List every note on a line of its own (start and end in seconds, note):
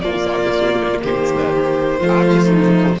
0.00 1.00 A#3
0.00 2.00 A#3
0.00 1.01 F4
0.00 0.98 D5
1.01 2.00 D#3
1.01 2.00 G4
1.01 2.99 C5
2.00 2.99 F3
2.00 2.99 A3
2.00 2.45 F4
2.45 2.94 D#4